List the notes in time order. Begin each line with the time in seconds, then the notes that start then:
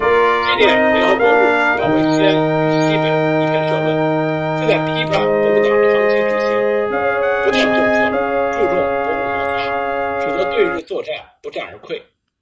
0.00 A#3 F4 A#4 D5
0.59 C4 D#4 D#5
0.91 A4
1.18 A#3 D4 A#4 F5
1.78 D#3 D#4 G5
5.09 G#3 C5 D#5
5.69 G#4
6.89 C#4 C#5 F5
7.21 F#5
7.50 C4 D#5 G#5
8.11 C#4 C#5 F5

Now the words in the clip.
纪念联合国日保卫西安与西北一篇社论，就在批判国民党长期执行不当政策，注重国共摩擦，使得对日作战不战而溃。